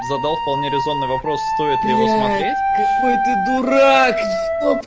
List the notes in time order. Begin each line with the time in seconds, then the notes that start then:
0.00 A#5
1.23 A5
2.39 G5
3.63 E5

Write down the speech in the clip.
задал вполне резонный вопрос, стоит ли его смотреть. какой ты дурак, стоп